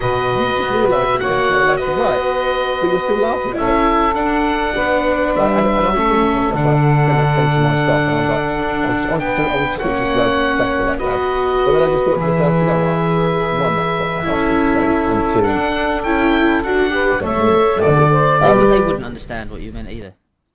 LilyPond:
<<
  \new Staff \with { instrumentName = "oboe" } { \time 4/4 \tempo 4 = 101 dis''4. e''8 fis''4 dis''4~ | dis''2 e''4 fis''4~ | fis''4 e''2 fis''4~ | fis''2.~ fis''8 g''8~ |
g''8 fis''2 dis''4.~ | dis''8 e''2.~ e''8~ | e''2 fis''4 g''4 | fis''4 e''4 d''2 | }
  \new Staff \with { instrumentName = "saxophone" } { \time 4/4 b'2 cis''4 b'4~ | b'2 a'2 | b'2 a'2~ | a'2.~ a'8 b'8~ |
b'8 cis''2 b'4.~ | b'1 | a'1~ | a'8 b'8 cis''4 d''8 c''8 b'4 | }
  \new Staff \with { instrumentName = "viola" } { \time 4/4 fis'1~ | fis'2 e'4 d'4~ | d'2 cis'4 d'4~ | d'1~ |
d'8 cis'2 fis'4.~ | fis'8 gis'2.~ gis'8 | e'2 d'4 e'4 | fis'8 g'8 a'2 g'4 | }
  \new Staff \with { instrumentName = "double bass" } { \time 4/4 b,4 b4 ais4 b4~ | b2 cis'4 d'4 | b4 g4 a4 d4~ | d2~ d8 d'4 b8~ |
b8 ais2 b4.~ | b8 e2.~ e8 | cis'2 d'4 cis'4 | d'4 a4 d4 g4 | }
>>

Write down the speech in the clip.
you've just realised that chemtrail lass was right, but you're still laughing at her like and, and I was thinking to myself like because then it came to my stop and I was like I was honestly so I was just literally just go best of luck lads but then I just thought to myself do you know what one that's quite a harsh thing to say and two I don't mean it no I do They, um, w they wouldn't understand what you meant either.